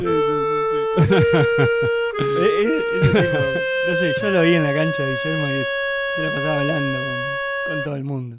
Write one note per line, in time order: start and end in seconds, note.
0.03 1.07 A4
1.07 2.12 A#4
2.12 2.63 G#4
2.63 3.14 A#4
3.14 4.20 C5
4.20 7.88 C#5